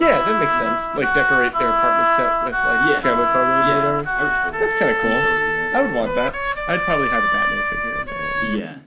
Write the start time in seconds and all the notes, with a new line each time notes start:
0.00 E4
1.00 F#4
1.53 E4
2.50 F#4
3.02 E4
4.05 F#4
4.52 A4
6.05 B4
6.32 C#5
6.55 D5
8.06 C#5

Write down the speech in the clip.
Yeah, that makes sense. Like decorate their apartment set with like Yeah. family photos yeah, or whatever. I would totally. That's kinda I cool. would totally do that. I would want that. I'd probably hide a Batman figure in there Yeah,